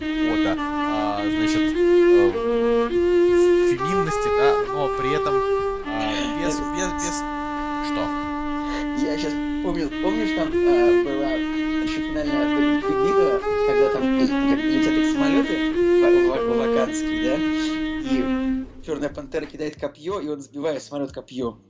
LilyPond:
\new Staff \with { instrumentName = "viola" } { \time 4/4 \tempo 4 = 103 dis'4 d'4 dis'4 f'4 | ais4 f'4. g'8 gis'4 | g'2 d'2~ | d'1~ |
d'4 dis'4 f'4 dis'4~ | dis'4 d'4 g'4 gis'4 | c'8 cis'8 dis'4 cis'8 dis'8 f'4 | ais4 dis'2 c'4 | }